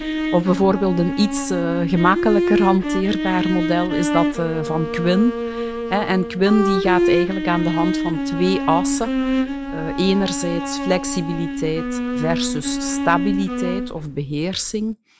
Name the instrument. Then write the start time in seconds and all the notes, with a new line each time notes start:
viola
0.00 D#4
0.45 C#4
1.96 D#4
2.13 F4
2.83 D4
3.02 D#4
3.89 D4
4.34 A#3
6.44 G4
6.84 F4
7.28 D#4
8.13 C#4
9.04 C4
9.46 C#4
11.75 B3
12.62 C#4
13.46 B3